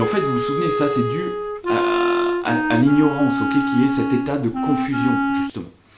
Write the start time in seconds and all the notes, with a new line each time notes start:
0.00 G#4
1.63 F4
2.45 D#4
2.83 C#4
4.52 C4
4.89 C#4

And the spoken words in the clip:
en fait, vous vous souvenez, ça c'est dû à, l'ignorance, qui est cet état de confusion, justement,